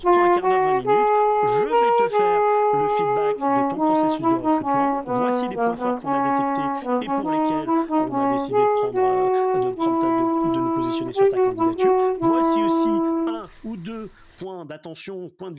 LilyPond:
\new Staff \with { instrumentName = "saxophone" } { \time 4/4 \tempo 4 = 143 f'4 fis'4 gis'2 | ais'4 gis'2. | cis'4 dis'4 e'8 dis'8 cis'4 | b4~ b16 ais8 b8 cis'4.~ cis'16~ |
cis'16 b8 cis'8 dis'4 e'8 dis'8 cis'8.~ | cis'16 gis'4 fis'2 e'8.~ | e'2~ e'8 g'8 fis'8 e'8 | fis'4 e'2. | }